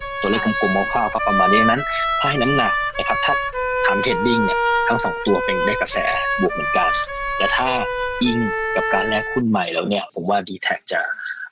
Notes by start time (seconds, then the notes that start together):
0.00 C#5
1.18 D5
1.76 E5
2.33 D5
2.93 C#5
3.52 B4
4.09 A#4
5.26 B4
5.90 C#5
6.48 D5
7.06 C#5
7.64 B4
8.24 A4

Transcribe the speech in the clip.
ตัวเลขกลมๆคร่าวๆก็ประมาณนี้ดังนั้นถ้าให้น้ำหนักนะครับ ถ้าถามเทรดดิ้งเนี่ยทั้งสองตัวเป็นได้กระแสบวกเหมือนกันแต่ถ้าอิง กับการแลกหุ้นใหม่แล้วเนี่ย ผมว่า d t แทจะ